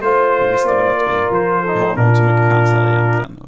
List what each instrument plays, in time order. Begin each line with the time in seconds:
0.00 tuba A3, trombone F4, trumpet C5, horn C5
0.63 tuba A#3, trumpet D5
0.97 horn A#4
1.30 tuba F3, trumpet C5
1.61 trombone D#4, horn A4
1.95 tuba A#2, trombone D4, horn F4, trumpet A#4